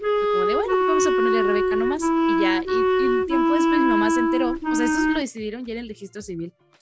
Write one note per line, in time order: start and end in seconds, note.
0.00 0.65 G#4
0.65 1.95 F#4
1.98 2.63 E4
2.64 3.26 F#4
3.26 4.57 E4
4.61 5.21 D#4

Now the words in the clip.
Fue como de, bueno, pues vamos a ponerle Rebeca nomás. Y ya, y, y el tiempo después mi mamá se enteró, o sea, esto lo decidieron ya en el registro civil.